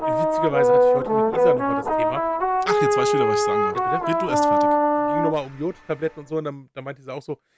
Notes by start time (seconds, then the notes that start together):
0.00 D#4
0.51 B3
1.06 A3
1.34 B3
1.57 C#4
1.88 D#4
2.14 E4
2.40 F#4
2.66 G#4
3.75 F#4
4.01 E4
4.28 D4